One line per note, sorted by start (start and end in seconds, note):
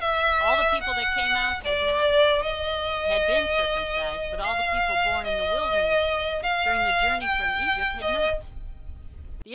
0.00 0.80 E5
0.80 1.60 F#5
1.64 2.42 D5
2.42 4.42 D#5
4.43 5.23 F5
5.24 6.42 D#5
6.42 7.20 F5
7.20 8.00 G5
8.01 8.41 D#5